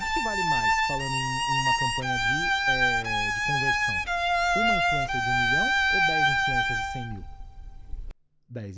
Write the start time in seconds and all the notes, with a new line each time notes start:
0.00 A5
0.99 A#5
2.02 G5
3.04 G#5
4.06 F5
5.08 G5